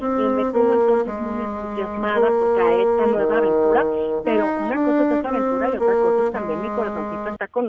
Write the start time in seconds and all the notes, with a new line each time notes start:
0.00 C4
0.52 A#3
1.06 G#3
2.14 A#3
3.16 D#3
4.24 D#4
4.73 D4
5.24 C4
5.78 A#3
6.33 G#3